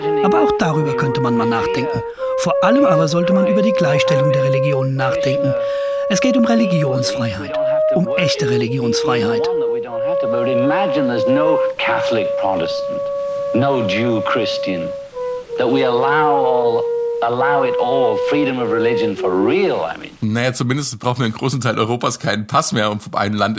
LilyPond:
\new Staff \with { instrumentName = "horn" } { \time 4/4 \tempo 4 = 97 gis'4 ais'2~ ais'8 c''8 | cis''4 c''2. | cis''1 | dis''4 cis''8 gis'8 ais'2 |
cis''2 c''4 cis''4~ | cis''1~ | cis''8 b'8 ais'2. | b'2 ais'4 fis'4 | }